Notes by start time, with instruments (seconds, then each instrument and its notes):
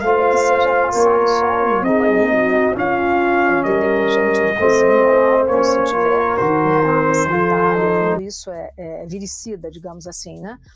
0.00 tuba A3, trombone F4, horn C5, trumpet F5
0.92 tuba A#3, horn A#4, trumpet C#5
1.81 tuba C4, trombone D#4, horn G#4, trumpet D#5
2.30 horn F#4
2.72 trombone C#4, tuba C#4, horn F4, trumpet F5
3.63 tuba G3, horn A#4, trumpet D#5
4.58 tuba A3, trombone C4, horn C5
5.47 tuba A#3, trombone C#4, trumpet C#5
5.92 trombone F4, horn A#4
6.37 tuba D#3, trombone F#4, trumpet C5
6.83 trombone C4
7.28 tuba F3, trombone F4, horn A4
7.75 trombone D#4